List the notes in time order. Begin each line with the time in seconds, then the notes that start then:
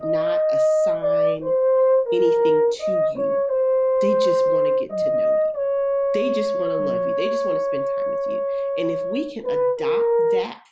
0.00 D#5
1.01 D5
1.41 C5
2.05 A#4
2.79 D#5
3.15 C#5
3.49 C5
4.89 D#5
5.54 C#5
9.43 B4
9.77 A#4